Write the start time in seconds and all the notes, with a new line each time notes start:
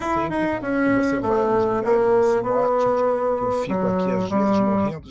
0.00 E4
0.29 D#4
0.61 C#4
1.22 A3
1.84 A#3
2.42 B3
3.68 F#3
4.29 G3